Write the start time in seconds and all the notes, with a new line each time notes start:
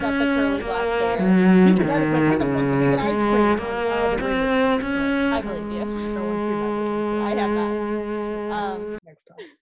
0.00 C#4
0.60 A#3
1.18 F#3
1.83 D#3
2.39 C#3
3.01 G#3
3.58 A#3
4.20 C4
4.81 C#4
5.41 G#3